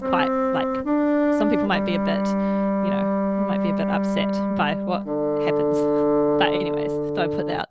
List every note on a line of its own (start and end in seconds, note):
0.00 0.84 C4
0.84 1.68 D4
1.70 5.04 G3
5.04 7.58 D3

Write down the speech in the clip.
quite like some people might be a bit, you know, I might be a bit upset by what happens. But anyways, thought I'd put that out